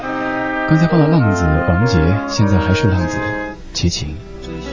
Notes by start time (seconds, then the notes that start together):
0.00 C4 D#4 G4 D#5
0.87 A#3 C#4
1.17 A3 C4 F4
1.51 F3
1.78 A#3 C#4 C#5
2.09 G#3
2.35 G3 D#4 A#4
2.67 D#3
2.96 G#3 G#4 C5